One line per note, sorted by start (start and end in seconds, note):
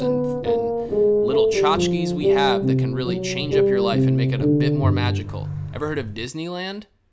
0.00 0.44 B3
0.45 0.88 A#3
0.90 1.31 G#3
1.31 1.52 A3
1.53 1.75 G3
1.75 2.19 F3
2.22 2.62 G3
2.62 3.05 C3
3.05 3.49 F#3
3.51 3.92 G3
3.92 4.36 C3
4.40 4.81 D3
4.81 5.25 G2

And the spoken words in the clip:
and and little tchotchkes we have that can really change up your life and make it a bit more magical. Ever heard of Disneyland?